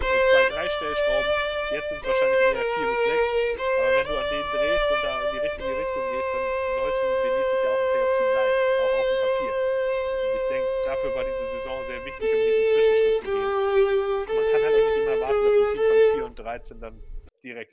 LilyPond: \new Staff \with { instrumentName = "violin" } { \time 4/4 \tempo 4 = 118 c''4 d''2. | c''4 ais'2 c''4 | d''2. c''4~ | c''1~ |
c''1~ | c''1 | a'2 g'2 | a'2 gis'4 a'4 | }